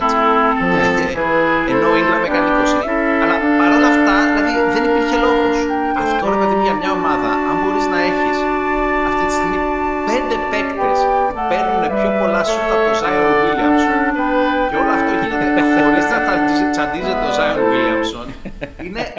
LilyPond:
<<
  \new Staff \with { instrumentName = "flute" } { \time 4/4 \tempo 4 = 106 a'2 b'4 c''4 | d''4 e''4 f''2~ | f''2 g''4 ais''4 | a''1~ |
a''2. g''4 | fis''4 e''2 fis''4~ | fis''4 g''2 fis''4~ | fis''2 e''8 d''8 c''4 | }
  \new Staff \with { instrumentName = "oboe" } { \time 4/4 e'4 a'4 gis'4 a'4 | g'4 a'2. | ais'2~ ais'8 c''8 d''4~ | d''1~ |
d''1~ | d''2 cis''4 d''4 | a'4 b'4 a'2~ | a'2 b'4 a'4 | }
  \new Staff \with { instrumentName = "clarinet" } { \time 4/4 c'2 e'2 | d'4 e'4 d'2~ | d'2. g'4 | fis'1~ |
fis'2. g'4 | a'4 b'4 a'2 | d'2 e'4 d'4~ | d'2 b4 e'4 | }
  \new Staff \with { instrumentName = "bassoon" } { \time 4/4 a4 f4 e4 a4 | b4 cis'4 d'2 | ais2~ ais8 a8 g4 | d'1~ |
d'2~ d'8 cis'8 b4 | a4 g4 a4 d4 | d'8 cis'8 b4 cis'4 d'4~ | d'2 gis4 a4 | }
>>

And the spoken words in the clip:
έτσι. ναι, ναι. Ε, Ενώ ο Ingram έκανε 20. Αλλά παρόλα αυτά, δηλαδή δεν υπήρχε λόγος. Αυτό ρε παιδί μου για μια ομάδα, αν μπορείς να έχεις αυτή τη στιγμή πέντε παίκτες που παίρνουν πιο πολλά σούτ από το Zion Williamson και όλο αυτό γίνεται χωρίς να τσαντιζε- τσαντίζεται ο Zion Williamson, είναι